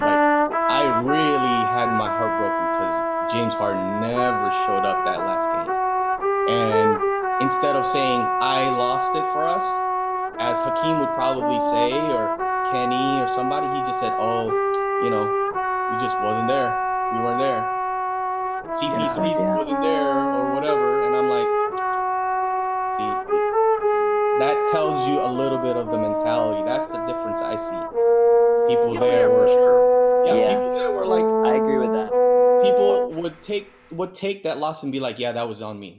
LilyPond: \new Staff \with { instrumentName = "trombone" } { \time 4/4 \tempo 4 = 58 d'8 e'8 fis'4 e'2 | fis'4 e'8 fis'8 g'8 a'16 g'16 fis'4~ | fis'2 e'4 d'8 e'8 | fis'2 g'4 fis'4~ |
fis'2 e'8 dis'8 cis'4 | gis'4 fis'4. gis'16 a'16 gis'4 | fis'8 e'8 dis'4 e'4 ais4 | b2 a4 b4 | }